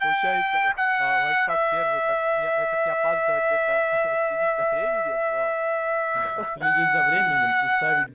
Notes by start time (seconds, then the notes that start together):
0.00 G5
0.77 F#5
1.48 E5
6.61 F#5